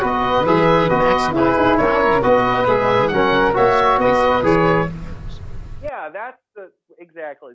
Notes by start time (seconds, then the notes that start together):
0.00 B3 F#4 B4 D#5
0.45 E3 G#4 E5
0.89 B3 F#4 D#5
1.31 E4 G#4 B4
1.57 D#4
1.77 C#4 A#4 C#5
2.22 B3 F#4 B4 D#5
2.67 G#3 G#4 E5
3.08 F#3 C#4 A#4 F#5
3.53 A#3 F#4 C#5 E5
3.97 B3 B4 D#5
4.43 E3 G#4 C#5